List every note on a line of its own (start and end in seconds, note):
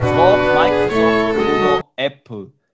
0.00 0.43 B2
0.00 0.91 D4
0.00 0.68 F#4
0.00 0.88 B4
0.43 0.89 B3
0.68 0.90 G#4
0.88 1.35 A3
0.88 1.35 E4
0.88 1.81 A4
0.88 1.33 C#5
1.35 1.59 G#3
1.35 1.80 F#4
1.35 1.81 D#5
1.59 1.81 F#3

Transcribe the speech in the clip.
die Frage Microsoft oder Apple